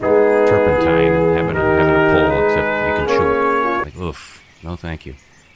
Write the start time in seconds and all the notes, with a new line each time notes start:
0.00 G#3 B3 D#4 G#4
0.76 E3 G#4
1.52 D#3 D#4 G4 A#4
2.29 G#3 G#4 B4
3.06 A#3 C#4 C#5
3.63 F4